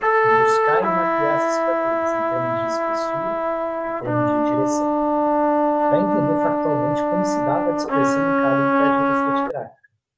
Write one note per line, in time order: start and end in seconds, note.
0.01 0.83 A4
0.83 4.04 E4
4.04 7.88 D4
7.88 9.50 C#4